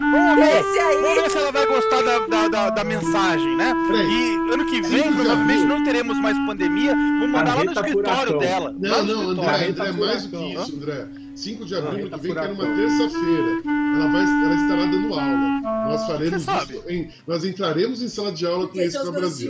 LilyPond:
\new Staff \with { instrumentName = "clarinet" } { \time 4/4 \tempo 4 = 119 d'4 g'2 a'4~ | a'8 e'8 a8 e8 e'2~ | e'2 d'2 | cis'4 d'2 cis'4~ |
cis'1~ | cis'1~ | cis'4 d'4 e'4 d'4~ | d'2 cis'4 a4 | }